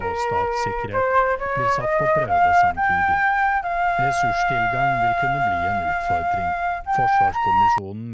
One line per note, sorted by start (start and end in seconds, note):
0.00 0.90 A#4
0.92 1.38 C5
1.38 1.80 C#5
1.80 2.26 D#5
2.27 2.73 F5
2.76 3.62 G5
3.62 6.83 F5
6.85 7.31 G5
7.33 7.78 A#5